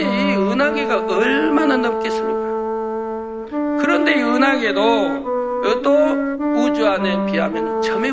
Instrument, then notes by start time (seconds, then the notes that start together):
bassoon
0.00 G3
0.59 A3
3.50 D4
4.62 C#4
5.23 B3
5.80 C#4
6.37 D4
6.95 G3
7.51 A3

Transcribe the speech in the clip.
이 은하계가 얼마나 넓겠습니까? 그런데 이 은하계도 또 우주 안에 비하면 점에